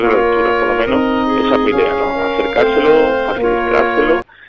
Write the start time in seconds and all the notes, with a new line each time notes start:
0.00 A#3 F4 A#4 C#5
0.86 C4 D#4 D#5
1.26 G#4
1.68 C#4 F5
2.14 A#4
2.54 A3 C4 C5
3.35 A#3 F4 A#4
3.42 C#5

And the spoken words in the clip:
de la lectura. Por lo menos esa es mi idea, ¿no? Acercárselo, facilitárselo